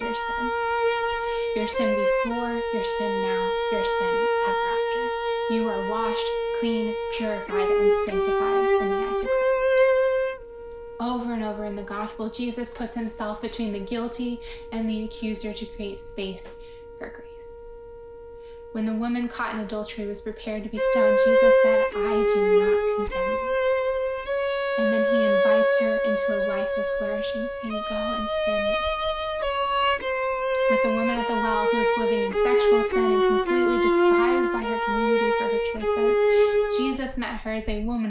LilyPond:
\new Staff \with { instrumentName = "violin" } { \time 4/4 \tempo 4 = 52 ais'4. c''8 ais'2~ | ais'2~ ais'8 gis'8 g'4 | c''4 ais'2.~ | ais'1~ |
ais'2 c''4 gis'4 | c''4 cis''2. | dis''4. cis''8 c''4 ais'4 | gis'8 fis'8 f'4 ais'4 gis'4 | }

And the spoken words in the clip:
your sin. Your sin before, your sin now, your sin ever after. You are washed, clean, purified, and sanctified in the eyes of Christ. Over and over in the gospel, Jesus puts himself between the guilty and the accuser to create space for grace. When the woman caught in adultery was prepared to be stoned, Jesus said, I do not condemn you. And then he invites her into a life of flourishing, saying, Go and sin no more. With the woman at the well who was living in sexual sin and completely despised by her community for her choices, Jesus met her as a woman